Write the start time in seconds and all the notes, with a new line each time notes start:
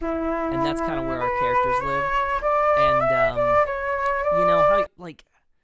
0.01 E4
1.20 B4
1.80 C#5
2.41 D5
3.00 E5
3.35 D5
3.65 C#5
4.23 D5